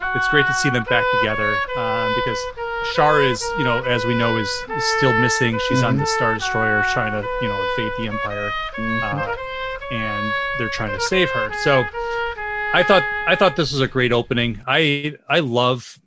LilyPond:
\new Staff \with { instrumentName = "oboe" } { \time 4/4 \tempo 4 = 141 fis'2 b'4 cis''4 | b'2 ais'4 b'4 | ais'4 b'2 a'4~ | a'4 b'4 a'4 fis'4~ |
fis'4 b'2 cis''8 dis''8~ | dis''8 cis''4 c''16 ais'16 c''4 cis''4~ | cis''4. c''16 ais'16 c''4 gis'4 | ais'4 gis'2. | }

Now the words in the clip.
It's great to see them back together um, because Shar is, you know, as we know, is, is still missing. She's on Mhm. the Star Destroyer trying to, you know, invade the Empire Mhm. uh, and they're trying to save her. So I thought I thought this was a great opening. I I love